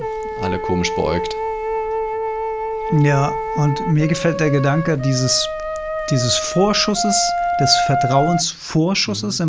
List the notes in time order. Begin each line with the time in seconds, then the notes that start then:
0.00 A4
3.98 C#5
4.97 D#5
6.93 F5